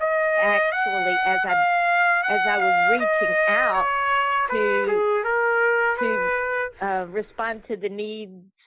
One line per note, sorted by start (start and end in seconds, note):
0.00 0.71 D#5
0.71 1.46 F#5
1.48 2.23 F5
2.23 2.60 F#5
2.60 2.98 F5
2.99 3.72 D#5
3.72 4.47 C#5
4.49 4.86 B4
4.87 5.24 G#4
5.24 5.97 A#4
5.97 6.72 B4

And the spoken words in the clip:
actually as I as I was reaching out to to uh, respond to the needs